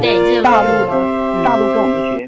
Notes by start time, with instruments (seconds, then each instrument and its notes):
0.00 tuba A#3, viola F4, saxophone A#4, clarinet D5
0.43 tuba A3, viola A4, saxophone C5, clarinet F5
0.65 tuba A#3
0.88 tuba C4, viola G4, clarinet E5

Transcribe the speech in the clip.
对，日大陆呢，大陆跟我们学。